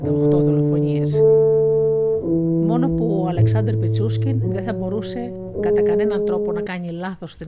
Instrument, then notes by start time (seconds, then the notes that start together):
tuba
0.03 D3
1.11 A3
2.23 E3
3.36 A2
4.42 F#3
5.57 G#3